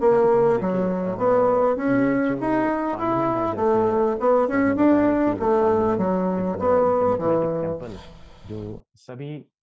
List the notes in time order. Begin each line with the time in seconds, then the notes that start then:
0.00 A#3
0.60 F#3
1.17 B3
1.76 C#4
2.40 D#4
2.98 E4
3.56 A3
4.19 B3
4.48 C#4
4.75 D4
5.39 A3
5.97 F#3
6.59 B3
7.18 E3